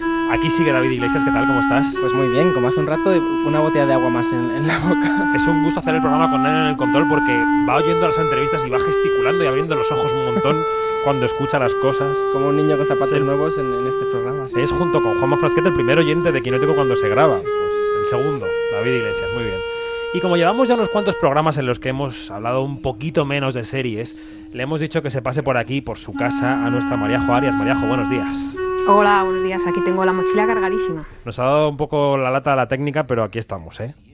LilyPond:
\new Staff \with { instrumentName = "clarinet" } { \time 4/4 \tempo 4 = 62 e'4 cis'4 fis'4 e'4~ | e'4 d'4 c'4 d'4 | a'4 g'4 a'2 | g'2. f'4~ |
f'4 g'4 gis'4 ais'4~ | ais'2 dis'2~ | dis'2. cis'4~ | cis'4. fis'4 f'8 fis'4 | }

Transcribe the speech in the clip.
Aquí sigue David Iglesias, ¿qué tal? ¿Cómo estás? Pues muy bien, como hace un rato, una botella de agua más en, en, la boca. Es un gusto hacer el programa con él en el control porque va oyendo las entrevistas y va gesticulando y abriendo los ojos un montón cuando escucha las cosas. Como un niño con zapatos nuevos en, en, este programa. Sí. Es junto con Juanma Frasquete el primer oyente de Quinótico cuando se graba. Pues el segundo, David Iglesias, muy bien. Y como llevamos ya unos cuantos programas en los que hemos hablado un poquito menos de series, le hemos dicho que se pase por aquí, por su casa, a nuestra Mariajo Arias. Mariajo, buenos días. Hola, buenos días. Aquí tengo la mochila cargadísima. Nos ha dado un poco la lata a la técnica, pero aquí estamos, ¿eh?